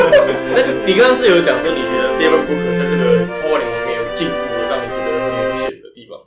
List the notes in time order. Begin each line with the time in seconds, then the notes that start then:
0.00 C3 E4 G4 C5
0.82 C4
1.24 A#3 D4
1.64 A3 C4 F4
2.07 G4
2.44 F3 F4 A4
3.27 A#3 A#4 D5
4.07 B3 G4 D5
4.87 C4 C5 D#5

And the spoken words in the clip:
那你刚刚是有讲说，你觉得 Devin Booker 在这个泡泡联盟里面有进步，让你觉得很明显的地方？